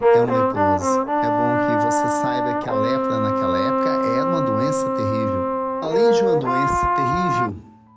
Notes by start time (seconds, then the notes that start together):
0.00 A#3
0.28 C4
0.54 D4
0.80 C4
1.06 D4
2.68 C4
5.89 A#3
6.46 F4